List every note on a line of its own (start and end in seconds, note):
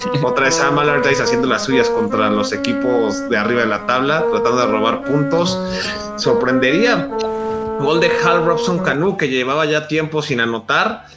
0.00 0.40 B3
0.43 0.84 E3
0.84 1.23 B3
1.23 1.44 A#3
1.46 1.67 G#3
1.69 2.09 A#3
2.09 2.50 C4
2.51 3.31 C#4
3.31 4.14 G#3
4.17 4.58 A#3
4.58 4.99 C4
5.00 5.41 C#4
5.43 5.82 F#3
5.82 6.23 G#3
6.23 6.44 A#3
6.48 6.66 C4
6.66 7.08 C#4
7.09 7.92 A3
7.92 8.75 A#3
8.75 8.95 F#3